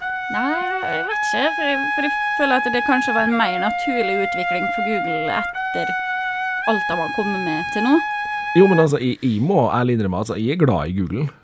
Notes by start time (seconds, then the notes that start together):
0.00 F#5
1.09 G#5
3.31 F5
5.54 F#5
6.63 G#5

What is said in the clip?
Nei, jeg vet ikke. For jeg, for jeg føler at det kanskje var en mer naturlig utvikling for Google etter alt de har kommet med til nå. Jo, men altså, jeg, jeg må ærlig innrømme altså, jeg er glad i Google,